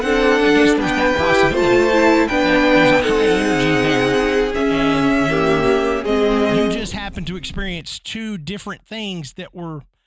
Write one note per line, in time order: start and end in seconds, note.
0.00 0.40 C4
0.00 1.16 D4
0.00 0.79 A4
0.00 0.75 F#5
0.40 0.76 D4
0.76 1.13 B3
0.76 1.51 B4
0.76 1.55 G5
1.18 1.51 E4
1.18 1.53 G4
1.51 2.26 A3
1.51 1.90 F4
1.51 2.26 C5
1.51 2.27 A5
1.92 2.29 E4
2.27 3.05 B3
2.27 3.01 D4
2.27 3.03 B4
2.27 3.02 G5
3.01 4.55 C4
3.01 4.51 D#4
3.01 3.40 A4
3.01 4.52 F#5
3.40 5.28 G#4
4.54 5.29 C#4
4.54 6.05 C#4
4.54 6.04 E5
5.30 6.05 A#3
5.30 6.02 G4
6.02 6.80 G#3
6.02 6.81 C4
6.02 6.77 G#4
6.02 6.80 D#5